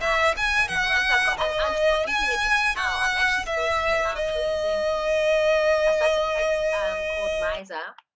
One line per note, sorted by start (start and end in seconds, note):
0.00 0.34 E5
0.37 0.68 G#5
0.68 1.37 F#5
1.37 2.06 D#5
2.07 2.76 G#5
2.76 3.45 F#5
3.46 4.15 E5
4.15 7.60 D#5